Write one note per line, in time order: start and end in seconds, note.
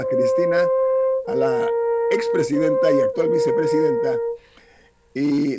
0.00 1.25 C5
1.25 2.51 A#4
2.52 3.13 C5
3.13 4.40 A#4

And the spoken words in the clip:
a Cristina, a la expresidenta y actual vicepresidenta, y